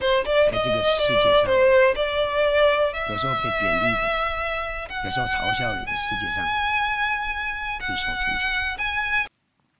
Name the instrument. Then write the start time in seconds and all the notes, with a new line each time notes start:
violin
0.00 C5
0.25 D5
0.53 D#5
0.98 D5
1.45 C5
1.95 D5
2.93 E5
4.89 F#5
5.86 G#5
7.80 F#5
8.78 G#5